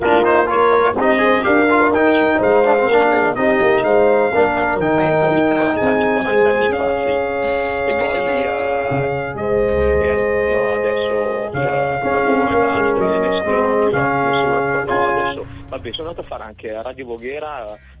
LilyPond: <<
  \new Staff \with { instrumentName = "trumpet" } { \time 4/4 \tempo 4 = 125 ais'8 c''8 cis''4 dis''4 f''4 | g''4 f''2 dis''4 | f''2 g''2 | gis''2 f''2~ |
f''2.~ f''8 dis''8~ | dis''1 | f''2. dis''4~ | dis''4 f''2 gis''4 | }
  \new Staff \with { instrumentName = "horn" } { \time 4/4 f'4 ais'4 g'8 c''8 ais'4~ | ais'4 c''4 ais'8 gis'8 g'4 | c''4 ais'2. | gis'4 c''4 cis''2~ |
cis''2.~ cis''8 c''8~ | c''1 | cis''4 gis'4 ais'2 | gis'1 | }
  \new Staff \with { instrumentName = "trombone" } { \time 4/4 d'8 dis'8 f'4 dis'8 gis'8 g'8 f'8 | dis'4. d'16 c'16 d'4 dis'4~ | dis'4 d'4 dis'2~ | dis'4 gis'2.~ |
gis'1~ | gis'1~ | gis'4 cis'2. | c'4 cis'2 f'4 | }
  \new Staff \with { instrumentName = "tuba" } { \time 4/4 ais2 c'4 d'4 | dis'4 gis4 ais4 c'8 ais8 | gis4 ais4 dis4 dis'4 | c'4 gis4 cis'2~ |
cis'2~ cis'8 cis4 gis8~ | gis1 | cis4 cis'8 c'8 ais8 gis8 fis4 | gis4 cis2 cis'4 | }
>>